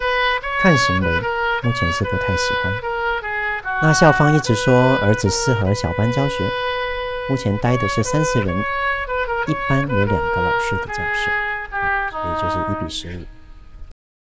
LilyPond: \new Staff \with { instrumentName = "oboe" } { \time 4/4 \tempo 4 = 149 b'4 cis''4. b'8 ais'4 | cis''4 b'2 ais'4 | gis'4 fis'2 b'4~ | b'4 ais'4 b'2~ |
b'2. cis''4 | b'4 cis''4. b'8 ais'8 cis''8~ | cis''8 b'8 ais'2 gis'4~ | gis'4 g'4 dis'2 | }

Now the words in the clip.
看行为，目前是不太喜欢。那校方一直说儿子适合小班教学，目前待的是三十人，一班有两个老师的教室啊，所以就是一比十五。